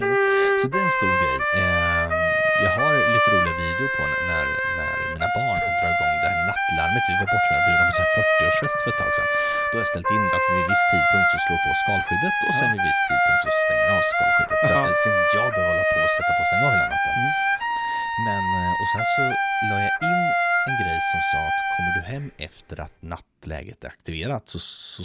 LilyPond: \new Staff \with { instrumentName = "trumpet" } { \time 4/4 \tempo 4 = 87 g'4 c''4 d''4 dis''4 | d''4 c''2~ c''8 f''8~ | f''4. g''4 f''4 dis''8~ | dis''8 d''2 c''4 f''8~ |
f''8 g''4 gis''4 g''8 f''8 dis''8~ | dis''8 f''8 dis''8 d''4 dis''4 f''8~ | f''8 g''4 ais''2 f''8 | g''4 f''4 g''2 | }